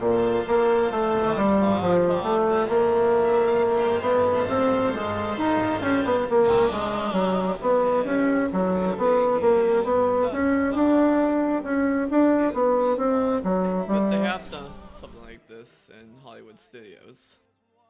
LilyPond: \new Staff \with { instrumentName = "bassoon" } { \time 4/4 \tempo 4 = 134 ais,4 ais4 a4 g4 | f4 a4 ais2~ | ais4 b4 c'4 gis4 | dis'4 cis'8 b8 ais4 gis4 |
fis4 b4 cis'4 fis4 | b4 ais4 b4 cis'4 | d'2 cis'4 d'4 | b4 c'4 fis4 g4 | }